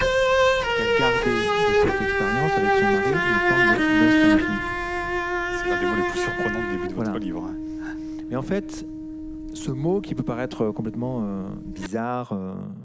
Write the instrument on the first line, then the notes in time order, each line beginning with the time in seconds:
cello
0.00 C5
0.62 A#4
1.22 G#4
1.88 G4
3.13 F4
3.76 D#4
4.39 F4
6.86 D#4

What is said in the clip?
qu'elle gardait de cette expérience avec son mari une forme de nostalgie. C'est l'un des mots les plus surprenants du début de votre livre. Hein. Mais en fait, ce mot qui peut paraître complètement euh, bizarre, euh,